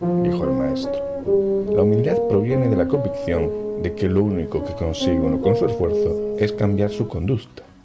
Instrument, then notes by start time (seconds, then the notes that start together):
tuba
0.01 F3
0.41 C4
0.82 C#4
1.26 G3
1.65 G#3
2.06 A#3
2.49 C4
2.91 C#4
3.33 G#3
4.58 C#4
4.99 C4
5.42 A#3
5.84 G#3